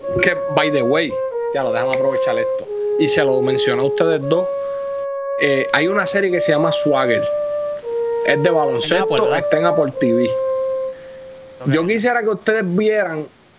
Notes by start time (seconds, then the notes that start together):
0.00 C#5
1.08 C5
1.31 A#4
1.60 C5
2.65 G#4
4.19 C#5
6.28 D5
7.83 A#4
8.88 A4
9.39 D5
9.93 C5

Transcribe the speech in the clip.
que, by the way, ya lo déjame aprovechar esto. Y se lo mencioné a ustedes dos. eh, hay una serie que se llama Swagger. Es de baloncesto, está en Apple TV. Yo quisiera que ustedes vieran